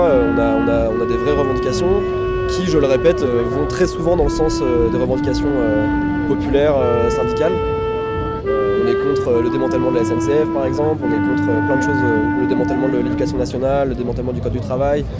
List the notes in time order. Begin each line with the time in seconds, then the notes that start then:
0.00 C#4
0.85 F#4
4.22 E4
5.09 D4
6.75 A4
8.42 G4
9.30 E4
10.97 D4